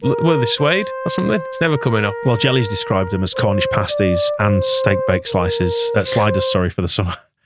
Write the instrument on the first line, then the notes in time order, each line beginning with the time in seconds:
horn
0.02 A#4
0.56 C5
1.65 A#4
3.32 C5
3.88 D5
4.39 C5
5.25 A#4
6.04 C5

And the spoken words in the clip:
were they suede or something? It's never coming off. Well, Jelly's described them as Cornish pasties and steak bake slices, uh, sliders. Sorry for the summer.